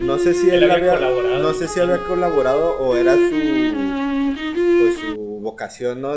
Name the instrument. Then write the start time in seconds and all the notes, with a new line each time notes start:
viola
0.00 F4
0.82 F#4
1.66 G#4
2.91 F4
3.31 D#4
3.73 C#4
4.36 D#4
4.54 F4
4.97 D#4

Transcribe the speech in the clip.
No sé si Él él, había había, colaborado, no sé si había colaborado o era su pues su vocación, ¿no?